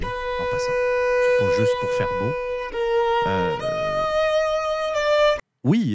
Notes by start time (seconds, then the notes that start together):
0.02 B4
2.72 A#4
3.59 D#5
4.93 D5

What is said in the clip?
hein, en passant. C'est pas juste pour faire beau. Euh, oui,